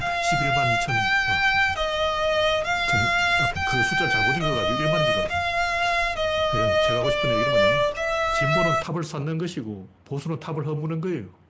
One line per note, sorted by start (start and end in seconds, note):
0.00 0.87 F5
0.87 1.75 G5
1.75 2.64 D#5
2.64 3.52 F5
3.55 4.40 G5
4.40 5.28 D#5
5.29 6.15 F5
6.15 7.03 D#5
7.03 7.92 D5
7.96 8.83 E5